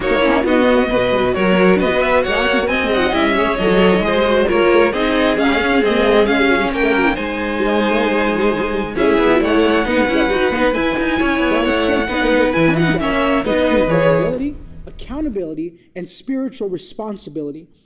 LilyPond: <<
  \new Staff \with { instrumentName = "violin" } { \time 4/4 \tempo 4 = 134 cis''4 dis''2 cis''4 | dis''8 e''8 fis''4 gis''8 fis''8 e''4 | dis''2 cis''4 dis''4 | f''4 dis''4 f''4 g''4 |
gis''1 | e''4 fis''2. | gis''2 fis''2 | gis''8 fis''8 e''4 dis''4 cis''4 | }
  \new Staff \with { instrumentName = "violin" } { \time 4/4 fis'8 e'8 fis'4 b'4 ais'4 | b'4 cis''4 dis''4. cis''8~ | cis''4 c''4 ais'4 gis'4~ | gis'2. ais'4 |
c''1 | gis'4 cis''4 b'2~ | b'4 cis''2 b'4~ | b'4 cis''4 b'2 | }
  \new Staff \with { instrumentName = "viola" } { \time 4/4 dis'8 cis'8 b4 fis'2~ | fis'2~ fis'8 dis'8 e'8 gis'8 | a'4 gis'8 fis'8 f'4 dis'4 | cis'4 gis4 cis'2 |
dis'1 | e'2 dis'8 e'8 fis'8 dis'8 | e'2. dis'4 | e'8 dis'8 cis'4 dis'4 gis'4 | }
  \new Staff \with { instrumentName = "cello" } { \time 4/4 ais4 b4 b,4 fis4 | b4 ais4 c'4 cis'4 | fis4 gis4 ais4 c'4 | cis'4 c'4 cis'4 ais4 |
gis1 | cis'8 b8 a4 b8 cis'8 dis'8 b8 | e'8 dis'8 cis'8 b8 a4 b4 | e4 ais4 b4 e4 | }
>>